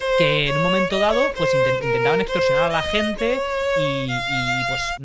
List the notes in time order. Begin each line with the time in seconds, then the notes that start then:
0.00 C5
0.46 C#5
0.90 D#5
1.10 C#5
1.35 C5
1.80 A#4
2.28 C5
2.69 D#5
3.18 C#5
4.08 F5